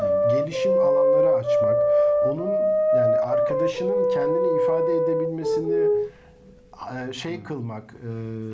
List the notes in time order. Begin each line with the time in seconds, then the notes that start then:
0.00 D5
0.51 C5
1.43 D5
2.37 D#5
3.29 D5
3.49 C5
3.74 B4
5.41 A4
5.63 G#4